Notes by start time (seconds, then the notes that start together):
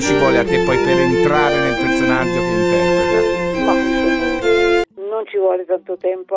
0.00 G3 D4 A#4 G5
0.23 E4
0.44 F3 F4 A4 A5
0.66 G3 A#4
0.87 F3 C5
1.10 A4
1.33 A#3 D5 G5
1.76 C4 E4 C5
2.17 F3 F4 A5
3.09 A3
3.32 F3
3.52 C4 E4 G5
4.19 B3
4.41 A3 F4 F5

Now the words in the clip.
ci vuole a te poi per entrare nel personaggio che interpreta? Ma insomma, non ci vuole tanto tempo.